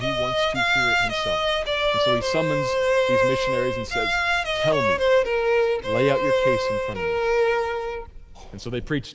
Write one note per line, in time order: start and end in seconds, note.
0.00 0.54 D#5
0.54 1.09 F5
1.09 1.64 D#5
1.66 2.20 D5
2.20 3.87 C5
3.90 4.44 F5
4.44 4.72 D#5
4.72 4.98 C#5
4.98 5.24 C5
5.24 5.80 A#4
5.83 6.94 C5
6.94 8.05 A#4